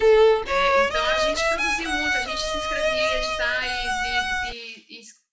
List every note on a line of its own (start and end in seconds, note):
0.00 0.43 A4
0.46 0.90 C#5
0.90 1.35 D#5
1.36 1.57 E5
1.57 1.80 G#5
1.84 2.26 F#5
2.26 3.61 D#5
3.61 4.52 F#5